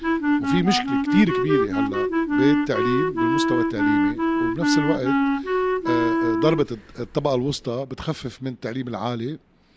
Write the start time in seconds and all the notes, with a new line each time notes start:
0.00 E4
0.19 D4
0.39 C#4
0.62 B3
0.83 C#4
1.03 D4
1.25 F#4
1.46 G4
1.68 C#4
1.90 F#4
2.09 E4
2.26 D4
2.71 F#4
3.12 E4
3.73 D4
4.14 E4
4.58 D4
5.00 C#4
5.42 F#4
5.81 E4